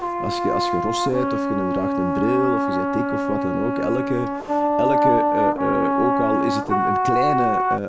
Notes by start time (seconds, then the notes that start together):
0.00 F4
1.11 C#4
4.44 D4
5.56 C#4
6.69 F#4